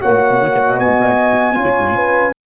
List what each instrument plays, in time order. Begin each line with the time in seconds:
0.00 tuba A#3, trombone F#4, horn C#5, trumpet F#5
0.77 tuba B3, horn D#5, trumpet G#5
1.54 tuba C#4, trombone F4, horn C#5
1.95 horn B4